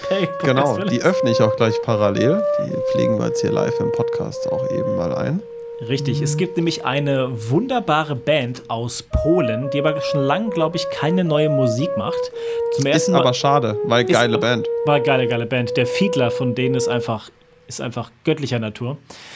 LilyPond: \new Staff \with { instrumentName = "horn" } { \time 4/4 \tempo 4 = 112 cis''2 c''4 ais'8 c''8 | d''4 c''4 ais'2 | c''2 ais'2~ | ais'1~ |
ais'4 dis''4 cis''4. b'8 | cis''8 ais'8 dis''4 cis''8 b'8 ais'4 | b'4 ais'8 gis'8 fis'8 gis'8 ais'4~ | ais'4 b'2 ais'4 | }